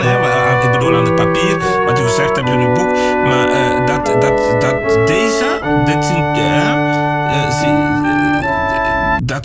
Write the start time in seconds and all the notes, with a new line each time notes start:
0.00 B2 F#4 B4 D5
0.82 E3 G4 C#5
1.60 F#3 F#4 A#4
2.01 E4
2.41 B3 D4 F#4 B4
4.02 G#3 B4 E5
4.81 A3 C#4 A4
5.62 D3 D4 F#5
7.60 D4
8.03 G5
8.40 C#4 E4 A5